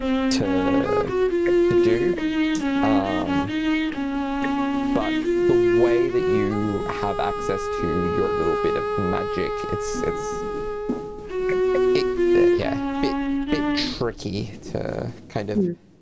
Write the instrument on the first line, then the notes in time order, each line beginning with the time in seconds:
viola
0.00 C4
0.44 C#4
0.85 G#4
1.08 F#4
1.30 F4
2.16 D#4
2.60 C#4
3.05 D#4
3.25 C#4
3.47 D#4
3.93 C#4
5.01 D#4
5.24 F4
6.09 F#4
6.50 G#4
11.29 F#4
12.16 F4
12.62 C#4
13.46 D4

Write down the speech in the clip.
to to do. Um, but the way that you have access to your little bit of magic, it's it's it, yeah, bit bit tricky to kind of